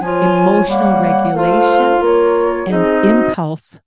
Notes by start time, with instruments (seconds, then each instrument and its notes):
0.00 bassoon F3, clarinet F4, horn C#5, flute G#5
0.66 bassoon G3, clarinet A#3, flute F#5
1.32 bassoon A3, clarinet F4, horn C5, flute F5
2.00 bassoon A#3, horn A#4, flute C#5
2.67 bassoon C4, clarinet D#4, horn G#4, flute D#5
3.01 horn F#4